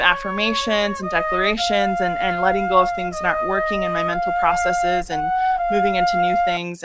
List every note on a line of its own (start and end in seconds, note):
0.00 1.01 C#5
1.01 1.53 D#5
1.56 3.11 F5
3.11 4.12 D#5
4.12 5.02 F5
5.08 5.57 F#5
5.57 6.57 F5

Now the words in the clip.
affirmations and declarations and and letting go of things that aren't working in my mental processes and moving into new things